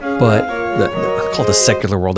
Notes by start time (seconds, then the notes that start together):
0.00 C#4 G#4 F5
0.23 C4 D#4
0.47 A#3 F4 C#5
0.71 G#3
0.93 F#3 A#4 D#5
1.36 G#3 G#4 C5
1.58 F#4